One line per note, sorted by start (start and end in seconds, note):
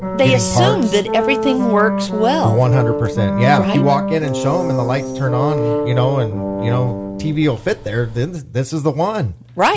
0.00 1.04 F#3
1.04 1.56 A3
1.56 2.07 G3
2.07 2.60 F#3
2.61 3.14 D3
3.14 4.19 G3
4.19 5.23 C3
5.23 6.28 D3
6.30 7.35 G2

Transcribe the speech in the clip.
They assume parts. that everything works well. One hundred percent. Yeah, if you walk in and show them, and the lights turn on, you know, and you know TV will fit there. Then this is the one, right.